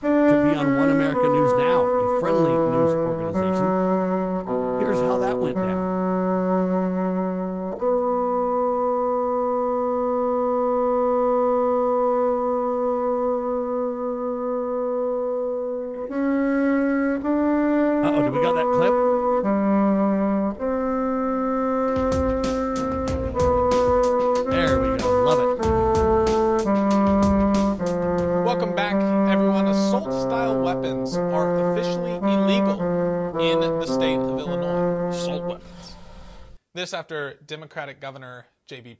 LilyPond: \new Staff \with { instrumentName = "bassoon" } { \time 4/4 \tempo 4 = 54 d'8 cis'8 b4 e4 fis4 | b,4 fis2 b4~ | b1~ | b2~ b8 cis'4 d'8~ |
d'8 b4 g4 c'4.~ | c'4 b4 c'8 b8 a4 | g4 f4 g4 c4 | f4 g8 f8 e8 c8 f4 | }